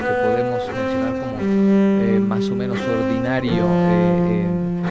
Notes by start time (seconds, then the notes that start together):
0.00 B3
0.71 C4
1.38 G3
2.78 C4
3.49 F3